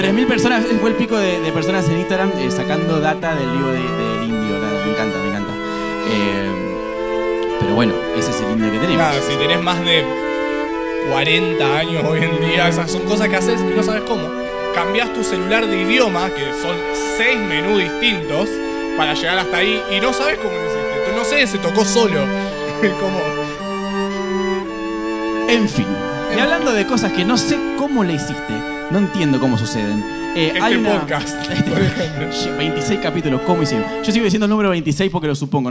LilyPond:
<<
  \new Staff \with { instrumentName = "violin" } { \time 4/4 \tempo 4 = 56 a'8 b'8 cis''4 d''4 e''4 | fis''4 e''4 c''4 d''4 | e''8 d''8 c''4 b'8 a'8 b'4 | a'4 d''4 e''4 fis''4~ |
fis''8 g''8 a''4 g''4 fis''4 | g''4 a''4 ais''8 b''8 a''4 | g''2 fis''4 a''4~ | a''4 fis''4 f''4 e''4 | }
  \new Staff \with { instrumentName = "violin" } { \time 4/4 e'4 a'2 b'8 cis''8 | d''8. cis''16 b'4. a'4 gis'16 fis'16 | e'8 gis'8 a'4. gis'16 fis'16 gis'4 | fis'4. b'8 a'2~ |
a'2 d''4 c''4 | d''2. cis''4 | d''4 a'2.~ | a'2 gis'4 a'4 | }
  \new Staff \with { instrumentName = "viola" } { \time 4/4 cis'8 d'8 e'4 fis'4 g'4 | a'4 e'4. f'4 e'16 d'16 | e'2.~ e'8 d'8 | cis'4 b8 g'8 fis'8 e'8 d'4~ |
d'4 e'4 fis'8 g'8 a'4 | b'4 a'4 g'8 fis'8 e'4 | d'4 e'4 d'2 | e'4 d'4 b4 cis'4 | }
  \new Staff \with { instrumentName = "cello" } { \time 4/4 a2 fis4 e4 | d4 gis4 a4 b4 | c'8 b8 c'8 d'8 e'4 e4 | fis4 b4 cis'4 d'4~ |
d'4 cis'4 b4 a4 | g4 d4 g4 a4 | b4 cis'4 d'2 | cis'4 d'2 a4 | }
>>